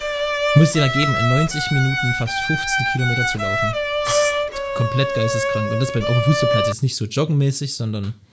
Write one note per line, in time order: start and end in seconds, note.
0.00 0.73 D5
0.74 1.49 E5
1.50 2.25 F#5
2.26 2.98 G5
2.98 3.35 F#5
3.38 3.73 E5
3.73 4.48 D5
4.52 6.00 C#5
6.00 6.72 D5